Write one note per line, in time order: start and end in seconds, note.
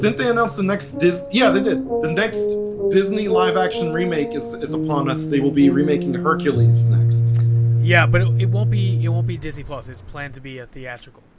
0.00 0.92 C#3
0.92 1.38 C#4
1.38 1.85 C4
1.88 2.30 A#3
2.30 2.77 G#3
2.78 3.25 G3
3.27 3.72 A3
3.72 4.66 A#3
4.66 5.59 D#3
5.59 6.53 F3
6.54 9.35 A#2